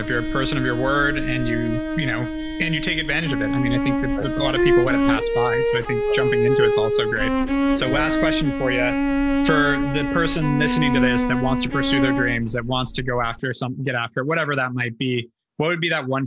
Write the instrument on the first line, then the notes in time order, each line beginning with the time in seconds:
viola
0.00 D#4
3.23 C#4
4.23 D#4
4.55 F4
4.87 C#4
5.17 A#4
5.84 G#4
7.17 C4
7.47 C#4
7.80 D#4
8.43 C#4
10.39 B3
11.71 C#4